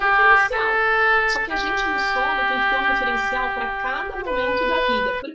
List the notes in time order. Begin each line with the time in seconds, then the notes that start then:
0.00 G4
0.51 A4
1.49 G4
4.26 B4